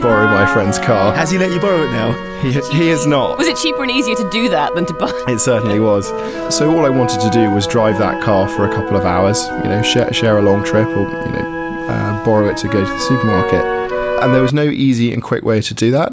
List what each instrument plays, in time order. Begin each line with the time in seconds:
0.00 bassoon C#3, clarinet C#4, oboe F4, flute G#4
0.60 bassoon F#3, clarinet A#3, oboe C#4, flute F#4
1.26 clarinet F#4, oboe A#4, flute C#5
2.52 bassoon B3, oboe B4, flute D#5
6.02 bassoon A3
6.31 bassoon G#3, clarinet E4, flute E5
6.62 bassoon E3
6.93 bassoon B3, flute F#5
7.24 clarinet D#4
7.56 bassoon E3, clarinet E4, flute G#5
7.88 bassoon F#3
8.21 bassoon G#3
8.53 bassoon A3
8.84 bassoon B3, flute F#5
9.45 bassoon B2, clarinet D#4
10.11 bassoon E3, clarinet E4, flute G#5
11.99 bassoon E4
12.31 bassoon D#4
12.64 bassoon C#4, oboe C#5
12.96 bassoon B3
13.24 bassoon A#3, clarinet F#4, flute F#5
13.88 bassoon B3, oboe B4, flute D5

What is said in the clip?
borrow my friend's car. Has he let you borrow it now? He, he is not. Was it cheaper and easier to do that than to buy? It certainly was. So all I wanted to do was drive that car for a couple of hours. You know, share, share a long trip, or you know, uh, borrow it to go to the supermarket. And there was no easy and quick way to do that.